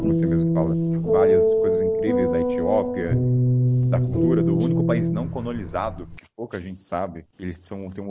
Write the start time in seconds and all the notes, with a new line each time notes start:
0.00 E3
1.06 A3
2.06 B3
3.10 B2
4.14 E3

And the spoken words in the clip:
como você mesmo fala, fale as coisas incríveis da Etiópia, da cultura, do único país não colonizado, que pouca gente sabe, eles são, têm um